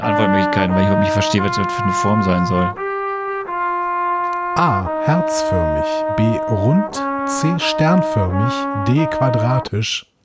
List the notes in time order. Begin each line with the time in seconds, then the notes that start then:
0.03 D4
0.69 D#4
1.37 F4
2.76 G4
3.46 F4
4.84 D#4
6.93 C#4
7.60 D#4
8.29 C#4
8.96 D#4